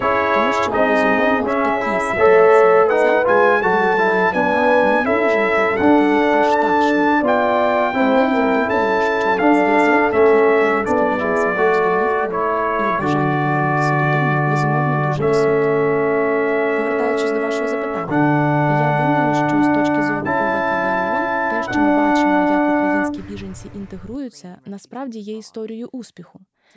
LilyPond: <<
  \new Staff \with { instrumentName = "trumpet" } { \time 4/4 \tempo 4 = 83 cis''4 dis''4 e''2 | fis''8 gis''8 a''4 gis''4 e''4 | fis''4 a''4 g''2 | a''4 f''4 e''4 d''4~ |
d''4 cis''4 d''2~ | d''4 e''2.~ | e''4 fis''2. | a''2 fis''2 | }
  \new Staff \with { instrumentName = "horn" } { \time 4/4 gis'2. cis''4 | b'4 a'4 b'4 a'4~ | a'2 d''4 c''8 ais'8 | a'2.~ a'8 gis'8 |
a'1~ | a'1~ | a'1~ | a'1 | }
  \new Staff \with { instrumentName = "trombone" } { \time 4/4 e'4 dis'4 cis'8 e'8 a'4 | dis'8 f'8 fis'8 e'8 d'4 e'4 | d'2 f'4 e'4~ | e'4 d'4 cis'4 d'8 e'8 |
fis'4 e'4 fis'2~ | fis'4 cis'2.~ | cis'4 d'2. | e'2 d'2 | }
  \new Staff \with { instrumentName = "tuba" } { \time 4/4 cis'4 c'4 cis'4 a4~ | a8 gis8 fis4 b4 cis'4 | d'2 b4 c'4 | cis'4 d'4 a4 b4 |
a2 d2~ | d4 a2.~ | a4 d2 d'4 | cis'2 d'2 | }
>>